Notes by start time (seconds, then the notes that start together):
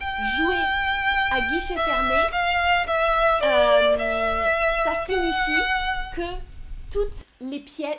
0.00 G5
1.75 E5
2.31 F5
2.87 E5
3.40 D5
3.98 E5
5.08 F#5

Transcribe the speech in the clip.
Jouer à guichet fermé, euh, ça signifie que toutes les,